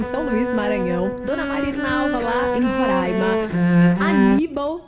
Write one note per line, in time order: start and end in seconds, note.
0.00 1.29 B3
1.29 1.73 C#4
1.76 2.19 D4
2.22 2.62 B3
2.62 3.05 C4
3.05 3.49 A3
3.52 3.96 F3
3.96 4.39 G3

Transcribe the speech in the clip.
em São Luís, Maranhão. Dona Marinalva lá em Roraima. Aníbal